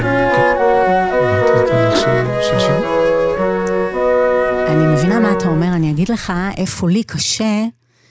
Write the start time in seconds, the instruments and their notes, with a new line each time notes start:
0.00 bassoon C#4, cello F4, horn C#5, flute G#5
0.28 bassoon B3
0.55 bassoon A#3, cello F#4, flute F#5
0.86 bassoon F#3
1.10 bassoon B3, horn B4, flute D#5
1.39 bassoon A#3
1.66 bassoon G#3, cello E4, flute E5
1.94 horn A#4
2.01 cello F#4
2.24 cello G#4, horn B4, flute D#5
2.53 bassoon F#3
2.80 bassoon E3, flute C#5
3.36 bassoon F#3, cello F#4, horn A#4
3.91 bassoon B3, horn B4, flute D#5
4.46 bassoon B2
5.05 bassoon F#3, horn A#4, flute C#5